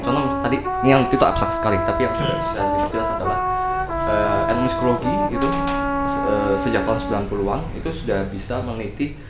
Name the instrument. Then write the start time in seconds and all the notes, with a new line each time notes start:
trombone
0.00 C#4
0.63 F#4
1.30 E4
2.57 D4
2.90 E4
3.24 F#4
3.88 E4
5.01 D4
5.31 C#4